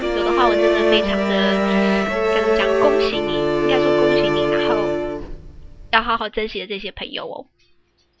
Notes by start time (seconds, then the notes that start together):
0.00 A#3 F4 D5
0.52 A3
1.02 G3 A#4 E5
2.07 A3 A4 C#5
2.58 G4
3.11 D3 F4 A4 D5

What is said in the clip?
有的话，我真的非常的该怎么讲？恭喜你，应该说恭喜你，然后要好好珍惜的这些朋友哦。